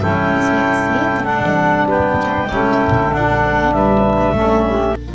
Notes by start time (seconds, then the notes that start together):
0.00 C#4 E4 A4 G5
1.24 D4 F#5
1.87 B3 B4 G5
2.49 C#4 E4 A4
3.12 D4 F#5
3.71 G3 B4 E5
4.32 A3 C#4 A4
4.66 G4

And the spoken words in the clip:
apresiasi terhadap pencapaian yang kita punya itu adalah